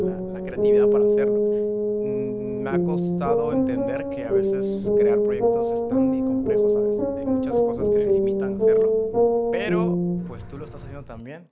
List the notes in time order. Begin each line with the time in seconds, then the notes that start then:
0.00 F#3
0.56 G#3
2.70 F3
3.25 A#3
3.51 C4
3.75 C#4
4.29 G3
4.84 G#3
5.40 A#3
5.90 C4
6.46 G#3
6.98 C#4
7.25 C4
7.50 A#3
7.79 G#3
8.05 G3
8.59 A3
9.13 A#3
9.67 F3